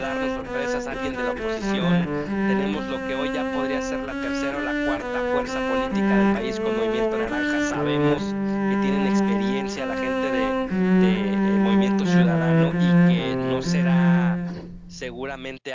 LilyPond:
\new Staff \with { instrumentName = "cello" } { \time 4/4 \tempo 4 = 132 c'4 b4 c'8 b8 a8 g8 | f8 d8 g4 c'2~ | c'4 cis'4 d'4 b4 | c'4 g4 a2 |
d'4 d4 g2~ | g4. c'2 fis8~ | fis8 g2 f8 e4 | f4 c4 f2 | }